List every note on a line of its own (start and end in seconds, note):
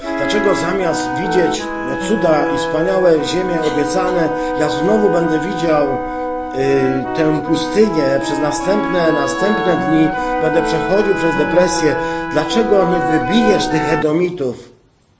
0.00 0.77 C#4
0.00 0.79 E4
0.00 0.81 G#4
0.00 0.78 E5
0.77 1.16 B3
0.77 1.57 D#4
0.77 8.59 B4
0.77 1.56 F#5
1.21 1.57 A3
1.56 1.96 G#3
1.56 3.13 E4
1.56 3.12 G#5
1.99 2.33 F#3
2.33 3.11 E3
3.14 6.65 B3
3.14 6.61 D#4
3.14 7.82 F#5
6.61 7.02 C#4
6.61 7.00 E4
7.02 7.41 D#4
7.02 7.41 F#4
7.42 7.79 B3
7.42 7.79 D#4
7.79 10.12 E4
7.79 8.18 E4
7.79 9.35 G#5
8.19 8.58 D#4
8.59 8.97 C#4
8.59 10.13 C#5
8.97 9.36 B3
9.35 9.76 A3
9.35 10.91 F#5
9.76 10.14 F#3
10.13 10.51 B3
10.13 10.91 D#4
10.13 12.85 B4
10.51 10.90 A3
10.91 11.30 G#3
10.91 13.24 E4
10.91 12.47 G#5
11.33 11.71 F#3
11.71 12.48 E3
12.47 13.26 B3
12.47 14.02 F#5
12.90 13.24 F#4
13.24 14.02 B2
13.24 14.02 D#4
13.24 13.62 B4
13.69 14.02 A4